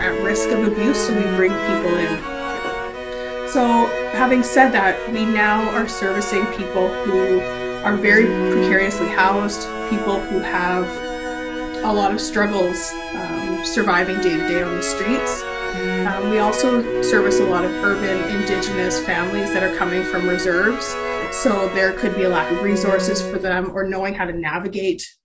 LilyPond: <<
  \new Staff \with { instrumentName = "violin" } { \time 4/4 \tempo 4 = 82 cis''4 dis''4 e''8 gis''8 fis''4 | dis''2. e''4 | fis''4 dis''2 b'4 | e''8 fis''2.~ fis''8~ |
fis''4 gis''2 fis''4 | e''4 fis''4 dis''4 b'4 | fis''2 gis''4 fis''4 | e''2 dis''4 cis''4 | }
  \new Staff \with { instrumentName = "viola" } { \time 4/4 a'2 b'4 cis''4 | b'1 | cis''4 b'2 fis'4 | b'4 cis''4 b'2~ |
b'1 | cis''4. ais'8 b'4 fis'4 | b'1 | cis''2 b'2 | }
  \new Staff \with { instrumentName = "cello" } { \time 4/4 e'4 fis'4 e'8 dis'8 cis'8 fis'8~ | fis'2. gis'4 | fis'2. dis'4 | e'2. dis'4~ |
dis'4 e'2 fis'4 | gis'4 fis'2 dis'4~ | dis'8 e'8 fis'8 dis'8 e'4 fis'4 | gis'4 fis'2. | }
  \new Staff \with { instrumentName = "cello" } { \time 4/4 a4 gis8 fis8 gis4 ais4 | b2~ b8 ais8 gis4 | ais4 b4 b,4 fis4 | gis4 a4 b2~ |
b4 e'2 dis'4 | cis'8 b8 ais8 fis8 b4 b,4 | b8 cis'8 dis'8 b8 e'4 dis'4 | cis'8 b8 ais4 b4 fis4 | }
>>